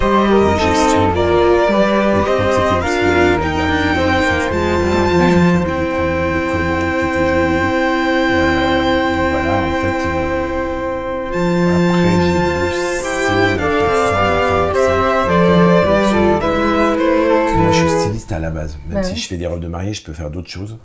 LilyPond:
<<
  \new Staff \with { instrumentName = "violin" } { \time 4/4 \tempo 4 = 106 dis''2 d''2 | dis''4 f''4 g''2 | a''2 g''2~ | g''1~ |
g''1 | a''2. g''4 | f''2 e''4 d''4~ | d''4 e''4 c''4 b'4 | }
  \new Staff \with { instrumentName = "flute" } { \time 4/4 c''8 ais'8 a'4 ais'4 b'4 | c''4 ais'2 c''4~ | c''1~ | c''1~ |
c''1~ | c''1 | d''2 c''2 | b'8 a'8 b'4. a'4 gis'8 | }
  \new Staff \with { instrumentName = "viola" } { \time 4/4 g'4 dis'4 f'4 g'4~ | g'4 f'4 dis'2 | f'2 e'2~ | e'1~ |
e'1 | f'2. g'4 | a'4 g'2 a'4 | g'8 f'8 e'2. | }
  \new Staff \with { instrumentName = "cello" } { \time 4/4 g4 c'4 ais4 g4 | c'4 d'4 dis'8 d'8 c'8 ais8 | gis8 g8 f4 c'2~ | c'1~ |
c'1 | f2 f'4 e'4 | d'8 c'8 b4 c'4 f4 | g4 gis4 a4 e4 | }
>>